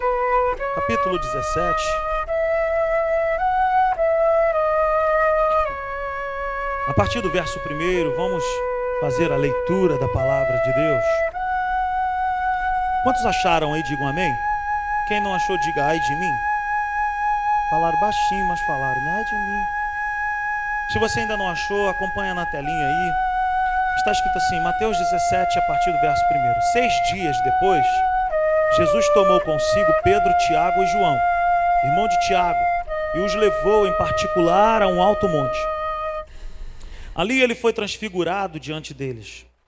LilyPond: \new Staff \with { instrumentName = "flute" } { \time 4/4 \tempo 4 = 53 b'8 cis''8 dis''4 e''4 fis''8 e''8 | dis''4 cis''2 b'4~ | b'4 e''4 fis''2 | gis''1~ |
gis''1 | fis''2 f''2 | fis''4 dis''8 d''8 dis''8 f''4.~ | f''4 dis''2. | }